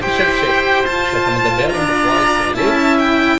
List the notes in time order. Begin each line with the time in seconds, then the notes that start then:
0.00 E4 G4 C5 G5
0.85 F4 A5
1.68 D4 D5 A#5
2.54 C#4 E4 E5 A5
2.98 G5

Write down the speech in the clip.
חושב שכשאתה מדבר עם בחורה ישראלית